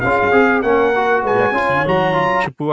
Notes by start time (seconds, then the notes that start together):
0.00 C#4 F4 G#4 F5
0.31 C4 G#4
0.62 A#3 C#4 A#4 F#5
0.95 F#4
1.22 G#3 B4 G#5
1.51 C#4 F4
1.57 C#5
1.85 F#3 F#4 A#5
2.13 F4